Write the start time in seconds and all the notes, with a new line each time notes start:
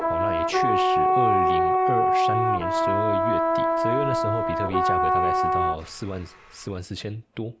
0.00 E4
0.52 F#4
2.60 E4
4.73 F#4